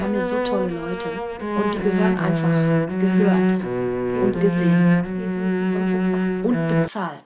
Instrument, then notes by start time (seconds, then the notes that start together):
cello
0.00 B3
0.69 A#3
1.40 G#3
1.81 F#3
2.17 E3
2.88 F#3
3.62 B2
4.34 F3
5.03 F#3
6.53 E3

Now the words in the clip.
haben hier so tolle Leute und die gehören einfach gehört und Definitiv. gesehen. Definitiv. Und bezahlt. und bezahlt.